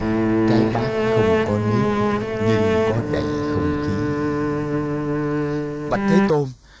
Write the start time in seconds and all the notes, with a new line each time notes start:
0.00 A2
0.76 A3
1.47 G#3
2.21 A3
2.96 D3
5.93 G3